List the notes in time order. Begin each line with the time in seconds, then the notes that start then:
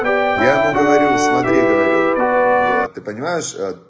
0.00 B3 G4 D5 G5
0.36 C#4 E4 E5
0.73 D4 F#4 D5 F#5
1.10 A4
1.43 E4 G4 B4 E5
2.15 B3 F#4 D5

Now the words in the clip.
Я ему говорю, смотри, говорю, вот, ты понимаешь, э,